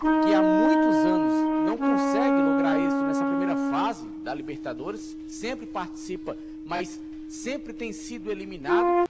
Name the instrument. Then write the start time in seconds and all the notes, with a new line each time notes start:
saxophone
0.02 D#4
1.76 C#4
3.90 D#4
8.64 F4